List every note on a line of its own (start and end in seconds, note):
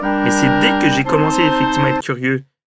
0.00 1.01 G3
0.00 1.00 D4
0.00 1.01 A#4
0.00 1.02 G5
1.03 2.01 C4
1.03 2.01 D#4
1.03 2.01 C5
1.03 2.01 A5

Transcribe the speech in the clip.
Mais c'est dès que j'ai commencé effectivement à être curieux